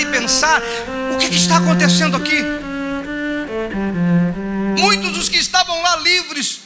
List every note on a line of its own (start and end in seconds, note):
0.00 0.22 D4
0.22 0.44 C4
0.45 0.86 A#3
0.86 1.29 C4
1.29 2.16 F3
2.18 2.61 D4
2.61 3.04 C#4
3.05 3.48 D4
3.48 3.69 A3
3.73 3.93 G3
3.93 4.33 F3
4.33 5.20 G3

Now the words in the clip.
e pensar: o que, que está acontecendo aqui? Muitos dos que estavam lá livres